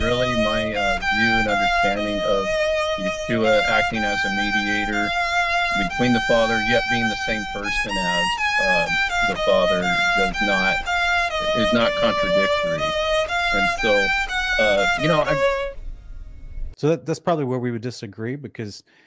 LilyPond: \new Staff \with { instrumentName = "violin" } { \time 4/4 \tempo 4 = 122 dis''4. f''8 g''4 f''4 | dis''2. f''4 | g''2 f''2 | g''2.~ g''8 gis''8 |
ais''4 gis''4 g''8 f''8 dis''4 | f''4 g''4 f''4 dis''4 | d''2 dis''4 f''4 | g''4 fis''4 f''8 dis''8 cis''4 | }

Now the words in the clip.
Really, my uh, view and understanding of Yeshua acting as a mediator between the Father, yet being the same person as uh, the Father, does not is not contradictory. And so, uh, you know, I. So that, that's probably where we would disagree because